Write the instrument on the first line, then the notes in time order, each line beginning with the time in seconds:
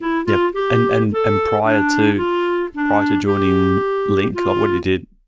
clarinet
0.00 E4
0.25 F4
0.53 G4
1.11 A4
1.63 D4
2.15 F4
2.74 D4
3.24 G4
4.32 F4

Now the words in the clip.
Yep, and and and prior to prior to joining Link, like what you did,